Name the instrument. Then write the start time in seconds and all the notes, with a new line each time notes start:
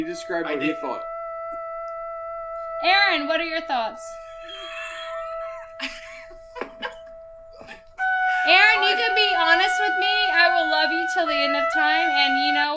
trumpet
0.00 E5
7.98 F#5
11.25 E5
11.71 F#5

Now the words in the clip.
He described I what he thought. Erin, what are your thoughts? Erin, you can be honest with me. I will love you till the end of time. And you know